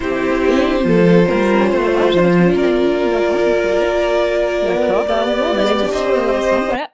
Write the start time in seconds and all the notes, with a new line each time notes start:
0.00 C4 E4 G4 C5
0.83 F3 F4 A4
1.28 G3 A#4
1.69 A3 C5
2.13 F3
2.52 A#3 A#4 D5
5.07 B3 G4 D5
5.91 C4 C5 D#5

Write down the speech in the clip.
travailler. Et il nous dit comme ça, ah, j'ai retrouvé une amie d'enfance du collège. D'accord. bah, on va au resto ensemble. Voilà,